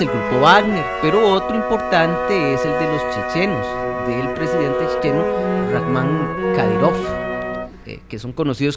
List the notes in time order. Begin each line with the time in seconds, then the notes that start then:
0.00 G#3 G#4 B4 E5
0.68 A#3 F#4 C#5
1.36 B3 B4 D#5
3.69 B2
4.36 B3 F#4
4.69 A#3
5.03 G#3 G#4
5.36 F#3
5.71 E3 C#5
6.35 F#3 A#3 F#4
7.00 B2 F#3 D#5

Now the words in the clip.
el grupo Wagner, pero otro importante es el de los chechenos, del presidente checheno Rakhman Kadyrov, eh, que son conocidos